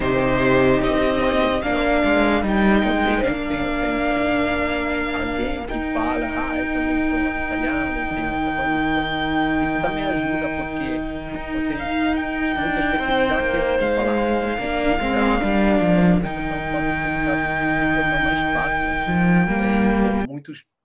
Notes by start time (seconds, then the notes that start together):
0.00 C3 D#4 G4 C5
0.81 C4 D#5
1.62 A#3 D4 A#4 F5
2.04 G#3
2.42 G3 D#4 G5
2.84 G#3
3.23 A#3 D4 F5
5.68 D#4 G5
8.10 D#3
11.34 D#4
11.78 F5
12.16 G5
12.55 D4
12.98 C4 C5
13.39 A#3
13.79 G#3 F5
14.57 A#3 D4 A#4
14.99 G#3 C4
15.39 G3 D4
15.80 F3
16.22 D#3 D#4 G5
19.07 F3
19.47 G3 A#3